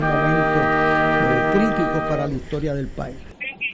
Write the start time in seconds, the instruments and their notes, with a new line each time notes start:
0.00 cello D#3, viola A#3, oboe G4, flute D#5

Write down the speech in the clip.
momentos eh, críticos para la historia del país.